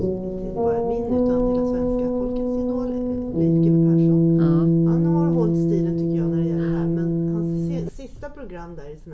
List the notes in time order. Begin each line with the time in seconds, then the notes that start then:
0.00 F#3
0.56 A#3
1.09 B3
3.33 E3